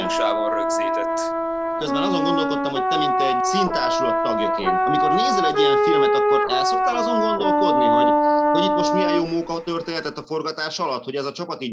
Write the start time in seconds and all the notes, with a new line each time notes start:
0.00 E4
1.84 C#4
2.74 F#4
3.69 E4
4.65 F#4
5.54 G#4
6.49 F#4
6.93 E4
7.41 D4